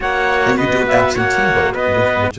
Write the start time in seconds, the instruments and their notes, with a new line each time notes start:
0.00 cello A#3, viola F#4, trumpet C#5, clarinet F#5
0.56 cello B3, trumpet B4, clarinet D#5
0.86 clarinet E5
1.14 cello A#3, trumpet C#5, clarinet F#5
1.74 cello B3, trumpet B4, clarinet D#5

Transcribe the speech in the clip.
and you do an absentee voter, which